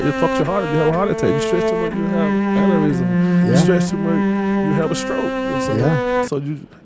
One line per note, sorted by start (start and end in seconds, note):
0.00 0.45 C4
0.45 0.94 A#3
0.94 1.91 A3
1.92 2.89 G3
2.91 3.88 F3
3.88 4.83 G3
4.83 5.79 C4
5.79 6.27 B3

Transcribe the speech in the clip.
It fucks your heart. up. You have a heart attack. You stress too much, you have aneurysm. You stress too much, you have a stroke. So, Yeah. So you